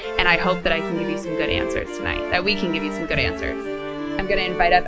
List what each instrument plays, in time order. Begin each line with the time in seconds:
0.00 cello A3, viola A4, violin C5 F5
0.30 cello F3
0.61 cello G3, viola G4, violin A#4 E5
0.94 viola F4, violin D5
1.21 cello A3, viola E4, violin A4 C5
1.55 violin G4
1.82 cello A#3, viola D4, violin F4 D5
2.15 cello A3
2.43 cello G3, violin A#4 E5
3.04 cello A3, viola C#4, violin A4
3.36 violin G4
3.64 cello D3, viola D4, violin D5
3.97 violin E4
4.23 viola A3, violin F#4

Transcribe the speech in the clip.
And I hope that I can give you some good answers tonight, that we can give you some good answers. I'm going to invite up